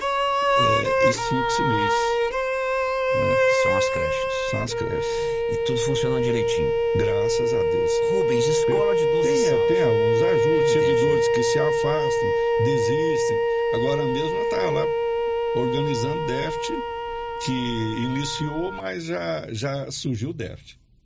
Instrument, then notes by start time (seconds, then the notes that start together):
violin
0.00 C#5
0.84 C5
1.17 A#4
2.31 C5
4.69 A#4